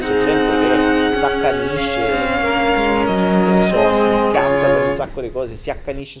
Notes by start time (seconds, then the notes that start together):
0.00 C4 D#4 G#4 F#5
1.11 C#4
1.76 F5
2.11 C4
2.40 A#3 A#4
2.76 G#3
3.06 F#3 D#5
3.70 G#3 C4 G#4
4.33 C#3 F4 C#5